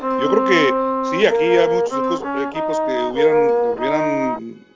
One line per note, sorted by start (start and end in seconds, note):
0.00 1.25 C4
1.28 1.89 A#3
1.89 2.20 C4
2.23 2.53 C#4
2.53 3.14 D#4
3.14 3.76 A#3
3.77 4.39 D#4